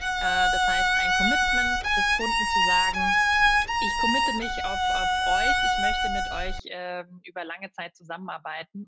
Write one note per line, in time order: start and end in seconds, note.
0.00 1.83 F#5
1.83 2.20 G#5
2.20 2.93 A#5
2.93 3.67 G#5
3.67 4.40 A#5
4.41 6.60 F#5